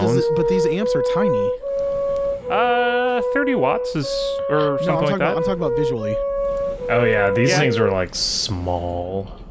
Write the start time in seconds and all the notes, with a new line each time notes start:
0.00 A#4
0.78 B4
1.60 C#5
2.42 B4
4.00 C#5
5.19 B4
5.58 A#4
5.97 C#5
6.78 B4
7.58 A#4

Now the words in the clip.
tones. it, but these amps are tiny. uh, 30 watts is or No, I'm something talking like about that. I'm talking about visually. Oh yeah, these Yeah. things are like small.